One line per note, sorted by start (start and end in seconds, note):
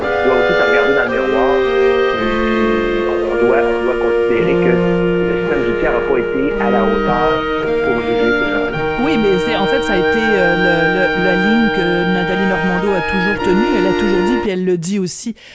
0.00 1.10 B3
0.00 1.08 G#4
0.00 1.06 D5
0.00 1.10 F5
1.06 1.64 C4
1.06 2.17 G4
1.06 3.24 C5
1.06 3.29 D#5
1.64 2.18 A#3
2.19 3.28 A3
2.19 6.55 F4
3.28 4.37 A#3
3.28 14.46 A#4
3.28 6.56 D5
4.39 5.45 F3
5.45 6.54 G#3
6.54 7.07 G3
6.54 8.16 D#4
6.54 7.66 D#5
7.07 7.62 D#3
7.65 8.74 A#3
7.65 8.72 F5
8.16 8.70 D4
8.72 12.27 D#3
8.72 13.39 D#4
8.72 12.81 G5
12.27 13.36 D#4
12.85 13.38 G#5
13.38 14.46 D4
13.38 14.46 F4
13.38 14.46 A#5